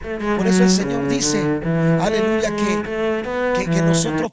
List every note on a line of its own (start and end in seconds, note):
0.02 0.20 A3
0.20 0.39 G#3
0.39 0.80 F#3
0.82 1.21 C#3
1.21 1.62 D3
1.63 2.04 E3
2.04 2.44 A3
2.44 2.84 G#3
2.85 3.24 A3
3.24 3.65 B3
3.65 4.05 E3
4.05 4.25 D#3